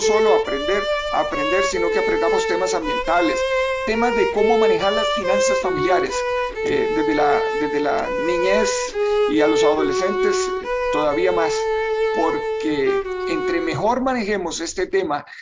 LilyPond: \new Staff \with { instrumentName = "violin" } { \time 4/4 \tempo 4 = 138 a'4 d''2 cis''4 | a'2~ a'8 b'8 c''4~ | c''4 ais'4 a'4 d''4 | c''4 fis'4 b'4 a'4~ |
a'2~ a'8 b'4.~ | b'8 gis'4 a'4 fis'4.~ | fis'8 b'4 a'2~ a'8~ | a'4. g'8 fis'2 | }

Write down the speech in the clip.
solo a aprender a aprender, sino que aprendamos temas ambientales, temas de cómo manejar las finanzas familiares eh, desde, la, desde la niñez y a los adolescentes eh, todavía más, porque entre mejor manejemos este tema